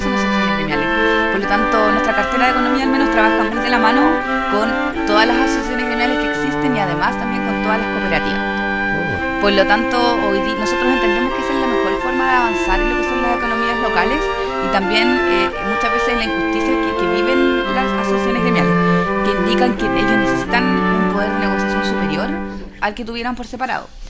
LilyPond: <<
  \new Staff \with { instrumentName = "oboe" } { \time 4/4 \tempo 4 = 85 d''4 c''4 d''4 e''4 | c''4 d''4 e''8 f''8 g''4 | fis''2 g''2~ | g''2. a''4 |
ais''4 a''2 ais''4~ | ais''4 a''4 g''2 | f''4 e''8 d''2~ d''8 | c''4 d''4 b'2 | }
  \new Staff \with { instrumentName = "oboe" } { \time 4/4 b'4 a'4 g'2 | a'4 g'2 a'4~ | a'2 b'2~ | b'4 c''2.~ |
c''2 d''2~ | d''8 e''8 f''8 e''8 d''4 c''4~ | c''2. b'4 | g'4 a'4 g'2 | }
  \new Staff \with { instrumentName = "viola" } { \time 4/4 g'4 e'4 d'4 c'8 d'8 | e'4 d'4 c'8 d'8 e'4 | d'1~ | d'4 e'2 f'4 |
g'4 f'2 g'4~ | g'4 f'4 ais'4 e'4 | f'4 g'4 a'4 g'8 f'8 | e'4 d'2. | }
  \new Staff \with { instrumentName = "cello" } { \time 4/4 g4 a4 b4 c'8 b8 | a4 b4 c'4 cis'4 | d'4 d4 g2~ | g4 c'2 f'4 |
e'4 f'8 e'8 d'8 c'8 ais8 a8 | ais8 c'8 d'8 c'8 ais4 a4~ | a4 g4 f4 g4 | c4 fis4 g2 | }
>>